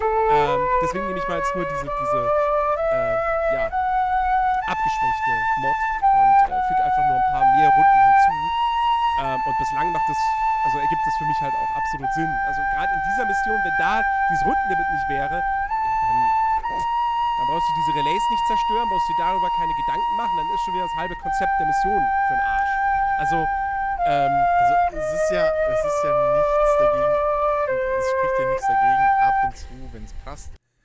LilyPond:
\new Staff \with { instrumentName = "flute" } { \time 4/4 \tempo 4 = 65 a'8 b'8 cis''4 d''4 e''4 | fis''4 a''4. g''8 fis''4 | g''4 ais''4 a''2~ | a''4 g''2.~ |
g''4 a''4 ais''2~ | ais''2. g''4~ | g''2 f''4 dis''4 | d''2 c''4 g''4 | }